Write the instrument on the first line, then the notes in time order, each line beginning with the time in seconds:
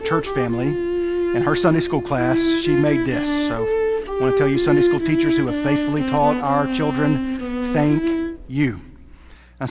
viola
0.00 A4
0.25 G4
0.48 F4
2.17 E4
2.63 F4
2.85 E4
3.10 D4
3.55 A4
4.06 G4
4.54 F4
5.00 E4
5.47 D4
5.97 C4
6.20 B3
6.44 C4
7.39 B3
7.88 E4